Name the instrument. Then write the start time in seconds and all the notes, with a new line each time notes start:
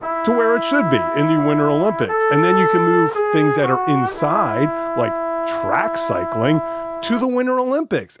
trombone
0.01 E4
2.08 A4
3.14 G#4
3.62 F#4
4.14 E4